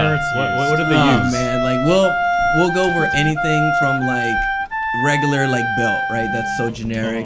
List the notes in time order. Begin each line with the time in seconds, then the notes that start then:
0.01 F5
1.32 E5
2.02 F5
2.66 G5
3.35 F5
3.99 G5
4.69 A5
5.35 G5